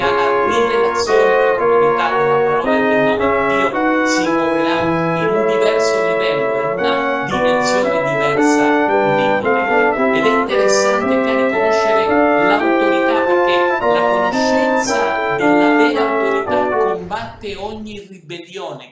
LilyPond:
<<
  \new Staff \with { instrumentName = "trumpet" } { \time 4/4 \tempo 4 = 113 cis''2 dis''4 cis''4~ | cis''4 dis''4 e''4 fis''4 | gis''2 e''2~ | e''8. fis''4 d''4 e''4 fis''16~ |
fis''8. g''4 f''4 e''4 d''16~ | d''8. e''2 f''4 g''16~ | g''8. a''4~ a''16 ais''4 a''4 | g''4 f''4 e''4 d''4 | }
  \new Staff \with { instrumentName = "horn" } { \time 4/4 gis'4 ais'4 c''4 ais'4~ | ais'4 gis'2 b'4~ | b'2 cis''2~ | cis''4.~ cis''16 b'4. a'8.~ |
a'8. b'4 a'4 g'8 a'8 b'16~ | b'8. c''4 e''4 d''4 c''16~ | c''2 d''4 c''4 | ais'8 a'2 g'8 fis'4 | }
  \new Staff \with { instrumentName = "trombone" } { \time 4/4 f'2 fis'4 f'4 | fis'4 dis'4 cis'4 fis'4 | e'1~ | e'8. cis'4 fis'4 e'4 d'16~ |
d'4.~ d'16 c'8 d'8 e'8 f'8 g'16~ | g'4.~ g'16 a'2 g'16~ | g'4 f'8. e'16 f'4 dis'4 | e'4 d'4 cis'4 d'8 fis'8 | }
  \new Staff \with { instrumentName = "tuba" } { \time 4/4 cis'4 ais4 a4 ais4~ | ais4 c'4 cis'4 dis'4 | e'4 e8. a2~ a16~ | a8. ais4 b4 cis'4 d'16~ |
d'8. g4 a8 b8 c'4 g16~ | g8. c'4 cis'4 d'4 e'16~ | e'4 f'4 ais4 c'4 | cis'4 d'4 a4 b8 a8 | }
>>